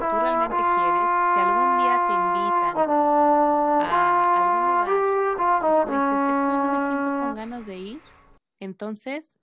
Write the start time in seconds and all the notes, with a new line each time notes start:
0.00 E4
0.50 F4
2.75 D#4
2.87 D4
3.89 F4
4.87 G4
5.38 F4
5.61 D#4
5.87 C#4